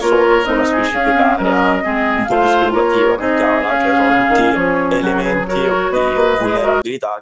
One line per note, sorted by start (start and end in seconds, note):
0.00 0.44 A#3
0.00 0.44 F4
0.00 0.69 A#4
0.00 0.44 C#5
0.44 0.90 C4
0.44 0.90 D#4
0.44 0.90 D#5
0.71 1.37 G#4
0.91 1.13 C#4
0.91 1.39 C#4
0.91 1.38 F5
1.13 1.36 C4
1.37 1.85 F#3
1.37 1.82 C#4
1.37 1.83 A#4
1.37 2.24 D#5
1.82 2.28 G#3
1.82 2.27 C4
1.82 2.29 G#4
2.24 2.73 A3
2.24 3.17 F4
2.24 2.69 F5
2.31 2.72 C5
2.72 3.18 A#3
2.72 3.18 A#4
2.72 3.19 C#5
3.17 3.65 C4
3.17 3.63 D#4
3.17 5.00 G#4
3.17 3.65 D#5
3.65 4.10 C#4
3.65 5.46 C#4
3.65 4.54 F5
4.11 4.28 C#3
4.28 4.51 D#3
4.54 5.01 F3
4.54 5.00 C#5
5.01 5.90 F#3
5.01 5.23 F#4
5.01 5.22 A#4
5.22 5.46 G#4
5.22 5.45 B4
5.46 6.37 F#4
5.46 5.92 A#4
5.46 5.92 C#5
5.90 6.12 B3
5.90 6.60 B4
5.90 6.82 D#5
6.15 6.38 A#3
6.38 6.82 G#3
6.38 6.61 G#4
6.61 6.82 F#4
6.61 6.82 A#4